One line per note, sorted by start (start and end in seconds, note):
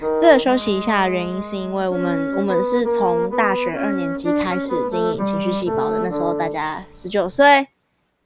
0.00 0.45 D#3
0.45 1.85 G#3
1.89 2.46 C#4
2.46 2.81 B3
2.84 3.29 A#3
3.29 3.72 B3
3.72 4.19 C#4
4.23 4.47 D4
4.48 4.67 C#4
4.67 4.90 B3
4.90 5.14 A3
5.18 5.64 G3
5.65 6.08 A3
6.08 6.55 D3